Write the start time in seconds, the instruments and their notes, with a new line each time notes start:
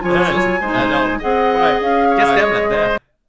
0.00 bassoon F3, clarinet F4, oboe C#5, flute G#5
0.34 bassoon F#3
0.60 bassoon G#3, clarinet D#4, oboe C5
1.18 bassoon C4, clarinet G#4, oboe D#5, flute F#5
1.80 bassoon C#4, flute F5
2.10 oboe C#5
2.38 bassoon G#3, flute D#5
2.70 oboe C5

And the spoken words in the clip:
C'est Hey. ça, c'est Ah ouais. Qu'est-ce ouais. que t'aimes là-dedans?